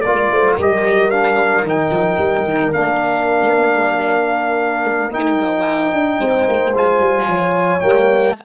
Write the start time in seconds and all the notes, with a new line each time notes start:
0.00 A#3 F4 D5
0.31 A3 C5
0.55 G3 G4 A#4
0.61 D#5
1.10 D4 F5
1.62 D#3 D#4 G5
1.90 F3
2.18 G3
2.44 D#3
2.72 A#3 D4 F5
5.11 D#4 G5
5.92 D4
6.19 C4 C5
6.48 A#3
6.74 G#3 F4 G#5
7.00 G3
7.26 F3 C#5
7.80 G3 A#3 G5